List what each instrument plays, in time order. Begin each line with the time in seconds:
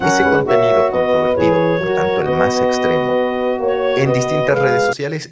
0.00 tuba F#3, saxophone C#4, horn A#4, clarinet F#5
0.23 tuba G#3, horn B4
0.43 tuba A#3, saxophone F#4, horn C#5, clarinet E5
0.91 tuba B3, horn B4, clarinet D#5
1.34 tuba E3, saxophone G#4, clarinet C#5
1.78 tuba F#3, saxophone F#4, horn A#4
2.24 tuba B3, horn B4, clarinet D#5
3.59 tuba A#3, horn C#5
3.65 clarinet C#5
4.05 tuba B3, horn B4, clarinet D#5
4.50 tuba G#3, saxophone G#4, clarinet F5